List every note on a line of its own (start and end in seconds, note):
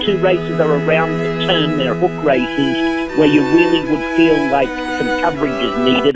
0.00 2.31 E3
0.00 2.30 B3
0.00 2.28 G#4
0.00 2.32 E5
2.29 3.07 E4
2.29 3.09 E4
2.29 6.09 B4
2.29 3.09 G#5
3.08 3.84 D#4
3.08 3.82 F#4
3.08 3.85 A5
3.82 4.58 E4
3.82 4.61 G#5
4.58 5.34 B3
4.58 5.36 D#4
4.58 5.36 F#5
5.36 5.72 C#4
5.36 6.11 G4
5.36 6.11 E5
5.72 6.10 B3